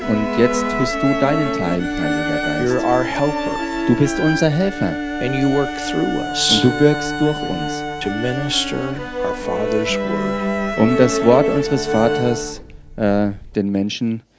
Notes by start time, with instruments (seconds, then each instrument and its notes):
0.00 cello G#3, viola B3, violin B4 E5
0.89 cello A3, viola C#4, violin A4
1.79 cello D4, viola D4, violin F#5
2.66 cello C#4, viola E4, violin A5
3.14 viola D4
3.58 viola E4
4.03 violin G5
4.45 viola D4, cello D4, violin F#5
6.25 cello D3
8.06 cello D4
8.50 cello C#4
8.97 cello B3, violin B4
9.42 cello A3
9.83 cello G3, violin E5
10.73 cello A3, viola C#4, violin A4
11.64 cello D3, viola A3, violin F#5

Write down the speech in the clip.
Und jetzt tust du deinen Teil, Heiliger Geist. You're our helper, Du bist unser Helfer and you work through und us du wirkst durch uns, to minister our Father's word. um das Wort unseres Vaters äh, den Menschen